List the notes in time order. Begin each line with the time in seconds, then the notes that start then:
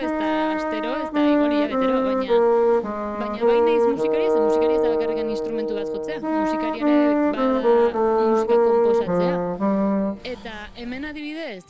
0.00 D#4
1.12 D4
1.70 C4
2.27 A#3
2.82 G#3
3.39 A#3
3.95 D#3
6.21 D#4
6.79 D4
7.35 C4
7.61 A#3
7.92 A3
8.46 A#3
9.06 F3
9.58 G3